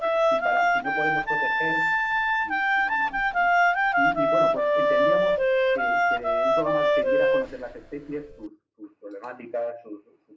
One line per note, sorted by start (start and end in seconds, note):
0.00 0.40 E5
0.40 0.81 F5
0.83 1.24 G5
1.25 2.49 A5
2.49 2.89 G5
2.89 3.09 A5
3.12 3.33 G5
3.33 3.74 F5
3.74 3.93 G5
3.93 4.13 F5
4.14 4.55 E5
4.55 5.37 D5
5.37 5.77 C5
5.77 6.18 F5
6.22 6.63 E5
6.63 7.03 D5
7.03 7.44 C5